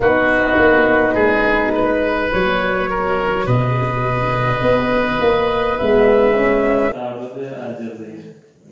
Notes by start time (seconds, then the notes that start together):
0.00 B3 D#4 F#4 B4
0.58 A#3
1.14 G#3 G#4
1.75 B4
2.32 F#3 F#4 C#5
2.90 A#4
3.45 B2 B4 D#5
4.61 B3
5.20 A#3
5.76 G#3 B3 E5
6.34 C#4